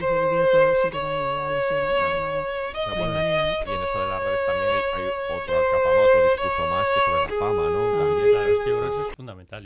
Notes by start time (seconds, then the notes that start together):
0.00 C5
0.92 C#5
2.74 D#5
3.65 C#5
5.47 C5
6.37 C#5
7.29 G#4